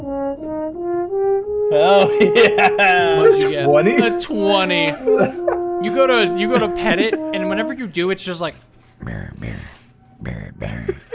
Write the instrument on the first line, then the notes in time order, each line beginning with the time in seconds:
horn
0.00 C#4
0.37 D#4
0.73 F4
1.08 G4
1.42 G#4
2.83 G4
3.54 F4
4.28 D#4
4.61 D4
4.98 C4
5.32 F4
7.07 D#4